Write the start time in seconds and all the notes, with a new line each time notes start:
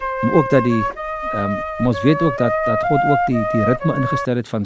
0.00 C5
0.68 C#5
0.95 D#5
1.91 C#5
2.37 D#5
2.82 F5
3.31 D#5
3.79 C#5